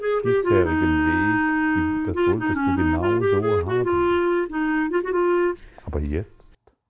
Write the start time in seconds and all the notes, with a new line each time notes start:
0.00 G#4
0.23 G4
0.43 F4
0.64 D#4
2.13 F4
2.37 D#4
2.54 C#4
2.75 D#4
3.00 F4
3.19 G4
3.41 G#4
3.66 F#4
3.83 F4
4.49 D#4
4.90 F4
5.03 F#4
5.11 F4